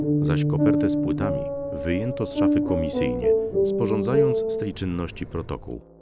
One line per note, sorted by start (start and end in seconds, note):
0.00 0.57 D3
0.57 1.16 D4
1.20 2.35 C#4
2.35 2.65 D4
2.66 2.93 C#4
2.93 3.21 B3
3.21 3.51 A3
3.53 4.11 G3
4.11 4.70 A3